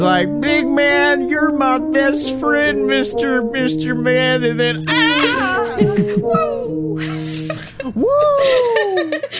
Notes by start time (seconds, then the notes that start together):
0.00 D4
0.46 E4
0.89 F4
1.34 D4
1.79 D#4
1.99 D4
2.23 C4
2.42 A#3
2.65 G#3
3.12 A#3
3.56 D#3
4.87 D#4
5.09 D4
5.34 C4
5.54 A#3
5.77 G#3
6.22 A#3
6.65 D#3